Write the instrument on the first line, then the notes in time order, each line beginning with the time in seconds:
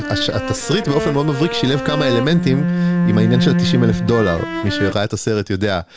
cello
0.00 D4
0.30 C4
0.59 A#3
0.86 A3
1.14 A#3
1.71 C4
2.29 F3
4.11 F4
4.37 E4
4.65 D4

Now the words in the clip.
התסריט באופן מאוד מבריק שילב כמה אלמנטים עם העניין של ה-90 אלף דולר. מי שראה את הסרט יודע